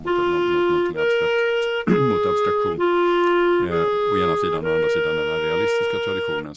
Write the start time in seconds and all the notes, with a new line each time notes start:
0.04 F4
0.94 A#4
1.87 G#4
2.77 F4
3.68 G#4
4.62 A#4